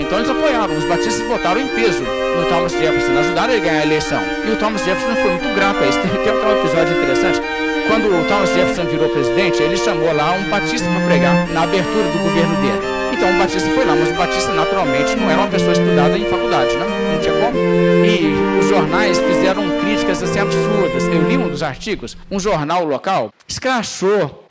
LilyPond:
<<
  \new Staff \with { instrumentName = "violin" } { \time 4/4 \tempo 4 = 89 dis''4 ais''4 g''4 dis''4 | f''4 g''2 gis''4 | g''8 f''8 dis''4 f''4 g''4 | f''4 d''2 g''4 |
a''4 ais''2 a''4 | g''2 f''8 dis''8 d''8 dis''8 | d''4 dis''8 d''8 c''4 ais'4 | c''4 d''4 c''2 | }
  \new Staff \with { instrumentName = "violin" } { \time 4/4 ais'2. c''4 | ais'2. c''4 | d''4 c''4. ais'4. | c''4 ais'2. |
c''4 d''2 dis''8 f''8 | ais'4 dis''8 d''8 c''8 ais'8 a'4 | ais'4. g'8 a'4 g'4 | f'8 dis'8 d'4 g'4 f'4 | }
  \new Staff \with { instrumentName = "viola" } { \time 4/4 g'4 f'4 dis'8 f'8 g'4 | f'4 dis'2. | d'4 g'4 f'4 dis'8 d'8 | c'4 f'2 dis'4~ |
dis'4 d'4 g'4. f'8 | dis'8 f'8 g'4 c'4 f'4~ | f'4 ais4 f'4 d'4 | c'4 ais2 a4 | }
  \new Staff \with { instrumentName = "cello" } { \time 4/4 dis'4 d'4 dis'8 d'8 c'4 | d'4 dis'4 d'4 c'4 | b4 c'4 d'4 dis'4 | a4 ais2 dis4 |
f4 ais8 a8 g4 c'8 d'8 | dis'8 d'8 c'8 ais8 a8 g8 f4 | ais4 g8 dis8 f4 g4 | a4 ais4 e4 f4 | }
>>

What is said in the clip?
Então eles apoiaram. Os batistas votaram em peso no Thomas Jefferson, ajudaram ele a ganhar a eleição. E o Thomas Jefferson foi muito grato a isso. Tem, tem até um episódio interessante. Quando Thomas Jefferson virou presidente, ele chamou lá um batista para pregar na abertura do governo dele. Então o batista foi lá, mas o batista naturalmente não era uma pessoa estudada em faculdade, né? não tinha como. E os jornais fizeram críticas assim absurdas. Eu li um dos artigos, um jornal local escrachou.